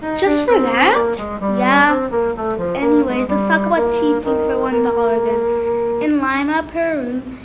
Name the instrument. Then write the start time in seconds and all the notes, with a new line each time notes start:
bassoon
0.01 D#4
0.25 D4
0.48 C4
0.93 A#3
1.17 G#3
1.40 G3
1.87 C4
2.11 A#3
2.37 A3
2.57 F3
2.80 A#3
3.08 G#3
3.27 G3
3.75 A#3
4.23 D#3
4.70 A#3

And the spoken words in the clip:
Just for that? Yeah. Anyways, let's talk about cheap things for one dollar again. In Lima, Peru,